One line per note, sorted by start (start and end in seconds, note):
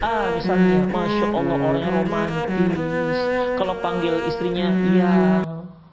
0.04 0.43 A#3
0.43 0.89 F#3
0.92 1.36 G#3
1.36 1.81 C#3
1.83 2.06 F#3
2.06 2.28 G#3
2.28 2.48 A#3
2.48 2.70 F#3
2.75 3.64 B3
3.64 4.55 A#3
4.57 5.44 F#3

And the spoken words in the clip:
A misalnya, masya Allah orangnya romantis. Kalau panggil istrinya yang,